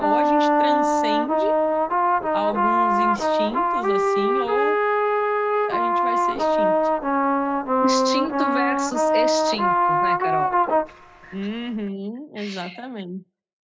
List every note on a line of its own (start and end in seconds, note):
0.00 1.27 D4
1.27 1.89 D#4
1.89 2.21 F4
2.22 2.54 D#4
2.54 3.18 F4
3.19 3.50 D#4
3.54 3.83 F4
3.83 4.47 G4
4.47 5.71 G#4
5.71 6.35 F4
6.38 7.01 D#4
7.01 7.65 C#4
7.65 8.29 C4
8.29 8.93 C#4
8.93 9.57 D#4
9.57 10.20 F4
10.20 10.51 F#4
10.51 10.67 F4
10.69 10.85 D#4